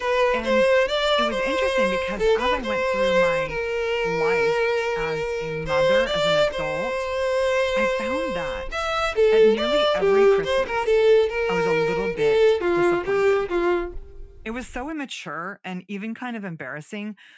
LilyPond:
\new Staff \with { instrumentName = "violin" } { \time 4/4 \tempo 4 = 138 b'4 c''4 d''4 c''4~ | c''4 a'8 b'8 c''2 | ais'1~ | ais'4 c''4 d''4 c''4~ |
c''1 | e''4 a'4 d''4 g'4 | c''8 ais'8 a'4 ais'2 | a'4 f'4 g'4 f'4 | }